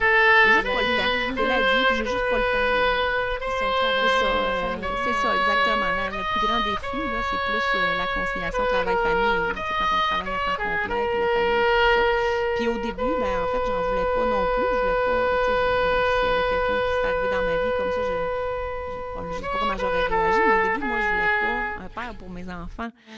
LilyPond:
\new Staff \with { instrumentName = "oboe" } { \time 4/4 \tempo 4 = 88 a'4 b'4 c''4 b'4~ | b'4 c''2 cis''4~ | cis''4 dis''4 cis''2~ | cis''8 b'8 ais'4 dis''4 cis''8 gis'8 |
ais'2. b'4~ | b'1~ | b'1~ | b'8 cis''8 b'8 a'4 gis'4. | }